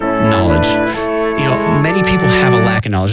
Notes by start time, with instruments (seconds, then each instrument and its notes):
0.00 cello A2, horn C#4, flute E4, trumpet A4
0.44 horn D4, trumpet B4
0.92 cello A3, horn E4, flute A4, trumpet C#5
1.36 cello G#3
1.86 cello F#3, horn F#4, trumpet D5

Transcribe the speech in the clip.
knowledge. You know, many people have a lack of knowledge.